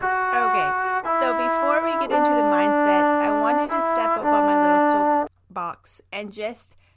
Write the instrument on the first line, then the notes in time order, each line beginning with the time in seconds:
trombone
0.01 F#4
1.04 E4
2.11 D4
3.68 E4
4.21 D4